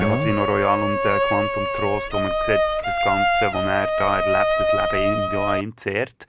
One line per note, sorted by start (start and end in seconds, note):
0.00 2.10 C#5
2.11 2.81 D#5
2.83 3.53 F5
3.53 5.61 D#5